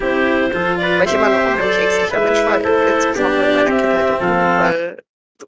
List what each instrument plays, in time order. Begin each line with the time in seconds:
0.00 tuba C4, cello E4, trumpet G4, clarinet C5
0.53 tuba F3, cello F4, trumpet A4
0.77 trumpet B4, clarinet D5
1.04 tuba C4, cello G4, trumpet C5, clarinet E5
1.56 tuba F#3, cello A4, clarinet D5
2.09 tuba G#3, cello E4, trumpet B4, clarinet E5
2.61 tuba A3, trumpet A4, clarinet C5
3.15 tuba B3, cello D4, trumpet G4, clarinet D5
3.66 tuba C4, cello C4, clarinet E5
4.19 tuba F3, trumpet A4, clarinet F5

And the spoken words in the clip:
Weil ich immer 'n unheimlich ängstlicher Mensch war, insbesondere in meiner Kindheit und Jugend, weil